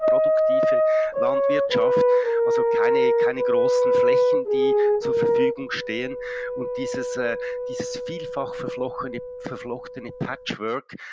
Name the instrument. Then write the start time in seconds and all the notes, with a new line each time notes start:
horn
0.00 D#5
1.12 C#5
1.70 B4
2.23 A#4
3.36 B4
4.45 G#4
5.01 A#4
5.56 B4